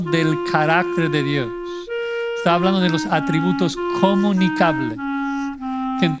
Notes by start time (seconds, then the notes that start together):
0.03 F4
1.87 A#4
2.47 F4
2.77 D#4
3.11 C#4
3.73 F4
4.33 D#4
4.94 C#4
5.58 C4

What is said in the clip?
del carácter de Dios. Está hablando de los atributos comunicables que en